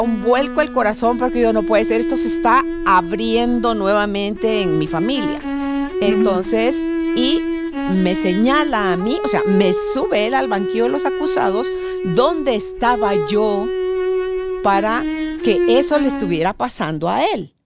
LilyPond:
\new Staff \with { instrumentName = "viola" } { \time 4/4 \tempo 4 = 117 b2 e'2~ | e'1~ | e'8 fis'4 e'8 d'8 cis'4 fis'8~ | fis'8 e'2~ e'8 cis'8 dis'8~ |
dis'8 e'8 fis'8 gis'2 fis'8~ | fis'1~ | fis'4 gis'4 fis'2~ | fis'8. e'16 dis'4 f'4 cis'4 | }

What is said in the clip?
un vuelco el corazón porque yo no puede ser, esto se está abriendo nuevamente en mi familia. Entonces, y me señala a mí, o sea, me sube él al banquillo de los acusados, donde estaba yo para que eso le estuviera pasando a él.